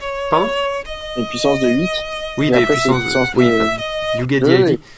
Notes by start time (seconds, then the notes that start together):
0.00 C#5
0.85 D#5
2.52 E5
2.92 F#5
3.38 E5
3.78 D#5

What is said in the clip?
Pardon? Une puissance de 8. Oui, des puissances. De... Oui, you get the